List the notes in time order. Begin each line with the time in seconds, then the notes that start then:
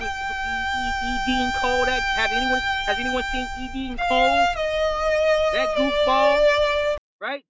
0.00 G5
3.97 F5
4.55 D#5
5.75 D5